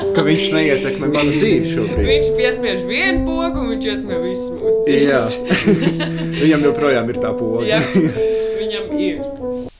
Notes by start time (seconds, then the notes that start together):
0.00 G3
1.01 D3
1.49 E3
1.87 B3
2.05 A3
2.56 B3
3.03 C4
4.08 B3
4.62 A3
5.10 B3
5.61 E3
6.60 A#3
7.13 B3
8.14 A3
8.89 D4
9.16 C#4
9.40 B3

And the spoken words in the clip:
ka viņš neietekmē manu dzīvi šobrīd. viņš piespiež vienu pogu un viņš ietekmē visas mūsu Jā, dzīves. viņam joprojām ir tā poga. Jā, viņam ir.